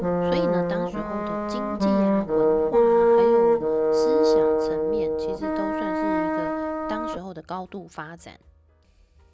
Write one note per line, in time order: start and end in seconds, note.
0.00 0.90 F3
0.92 1.78 G#3
1.78 2.23 G3
2.26 2.70 D#3
2.70 3.59 A#3
3.59 5.38 D#3
5.40 7.18 D#4